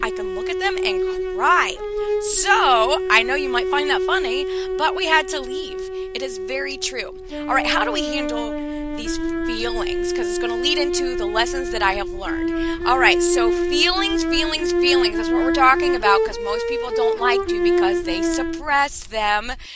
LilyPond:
\new Staff \with { instrumentName = "viola" } { \time 4/4 \tempo 4 = 103 fis'2. gis'4 | fis'1~ | fis'1~ | fis'8 d'2. e'8~ |
e'8 f'2.~ f'8~ | f'4 e'4 f'2 | e'4 f'4 e'4 f'8 a'8 | ais'4 a'8 g'8 f'4 e'4 | }